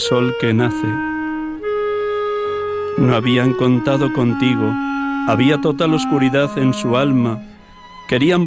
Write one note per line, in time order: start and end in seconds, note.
0.00 0.53 A#4
0.54 1.59 D#4
1.59 3.18 G#4
3.18 3.71 F#4
3.71 4.24 D#4
4.24 5.82 C#4
5.82 6.35 C4
6.37 7.43 G#3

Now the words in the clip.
sol que nace. No habían contado contigo había total oscuridad en su alma. Querían